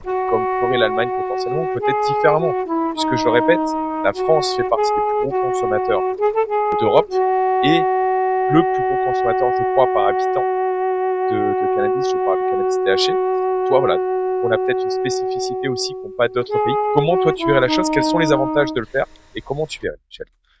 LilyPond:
\new Staff \with { instrumentName = "saxophone" } { \time 4/4 \tempo 4 = 102 fis'2. gis'4 | fis'8 e'8 dis'2 fis'4 | gis'4 fis'4. gis'16 a'16 gis'4 | fis'1~ |
fis'1~ | fis'1~ | fis'1 | gis'4 fis'8 e'8 dis'2 | }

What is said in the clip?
comme ferait l'Allemagne potentiellement, ou peut-être différemment, puisque je le répète, la France fait partie des plus gros consommateurs d'Europe et le plus gros consommateur, je crois, par habitant de, de cannabis. Je parle de cannabis THC. Toi, voilà, on a peut-être une spécificité aussi qu'ont pas d'autres pays. Comment toi tu verrais la chose? Quels sont les avantages de le faire? Et comment tu verrais, Michel?